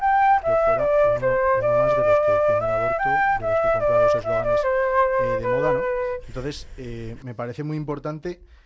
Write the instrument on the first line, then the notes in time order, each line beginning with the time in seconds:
flute
0.00 G5
0.43 E5
0.78 D5
1.21 C5
1.61 D5
2.60 E5
2.98 G5
3.41 E5
3.80 D5
4.23 E5
4.43 D5
4.63 C5
5.42 B4